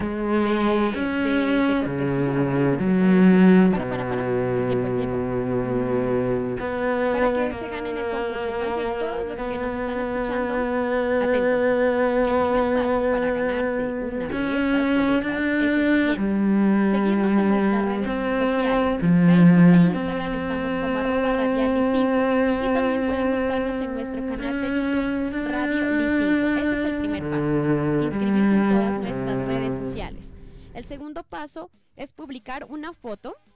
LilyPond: \new Staff \with { instrumentName = "cello" } { \time 4/4 \tempo 4 = 64 gis4 cis'4 cis4 fis4 | b,2. b4 | ais2 b2~ | b2.~ b16 cis'8.~ |
cis'16 d'4 g2 c'8.~ | c'16 f4 c'2~ c'8.~ | c'2 cis'4 d'4~ | d'4 d4 g4 c4 | }